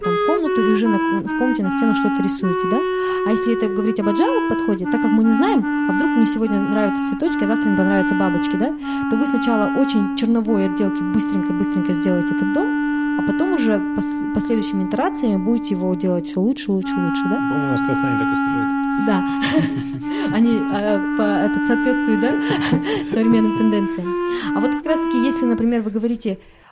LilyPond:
\new Staff \with { instrumentName = "clarinet" } { \time 4/4 \tempo 4 = 75 gis'8 fis'8 e'8 dis'8 cis'4 fis'4~ | fis'4 e'4 d'8 cis'8 d'4 | cis'4 d'2 cis'4~ | cis'4 d'2.~ |
d'1~ | d'4 cis'2.~ | cis'4 d'8 cis'8 d'2~ | d'4 e'4 f'8 d'8 e'4 | }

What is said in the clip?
там комнату и уже на, в комнате на стенах что-то рисуете, да? А если это говорить об agile подходе, так как мы не знаем, а вдруг мне сегодня нравятся цветочки, а завтра мне понравятся бабочки, да, то вы сначала очень черновой отделки быстренько-быстренько сделаете этот дом, а потом уже последующими итерациями будете его делать все лучше, лучше, лучше, да? По-моему, у нас в Казахстане так и строят. Да, они а, это соответствуют, да, современным тенденциям. А вот как раз-таки, если, например, вы говорите,